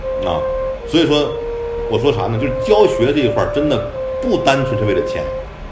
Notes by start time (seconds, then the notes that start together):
0.00 C5
0.79 A#4
2.34 C5
3.14 D5
3.91 C5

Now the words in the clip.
啊。所以说，我说啥呢？就是教学这一块儿真的不单纯是为了钱